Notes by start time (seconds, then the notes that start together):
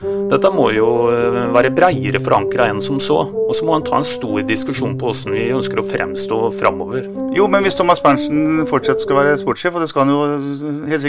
0.01 G3
0.73 A3
0.94 B3
1.20 G3
1.42 C4
1.90 C3
2.38 G3
3.32 A3
3.81 B3
4.27 C4
4.76 C3
5.24 G3
7.14 C4
7.62 C#4
8.09 D4
8.34 C#4
8.55 B3
8.82 A3
9.04 G3